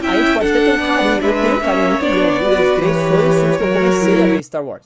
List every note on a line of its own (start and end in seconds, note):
0.00 0.40 C#4
0.00 0.40 E4
0.00 0.39 E5
0.00 0.40 G5
0.39 1.60 D4
0.39 0.79 D4
0.39 0.79 A4
0.39 1.20 F#5
0.79 1.19 B3
0.79 1.20 D5
1.21 1.60 G#3
1.21 1.62 B4
1.21 2.01 E5
1.60 2.00 A#3
1.60 2.01 C#4
1.60 2.42 C#5
2.00 2.80 B3
2.00 2.42 D4
2.00 2.81 D5
2.42 2.81 F#4
2.42 3.58 B4
2.80 3.60 E3
2.80 3.61 G4
2.80 4.40 C#5
3.58 4.40 F#3
3.58 4.01 F#4
3.58 4.38 A#4
4.01 4.40 E4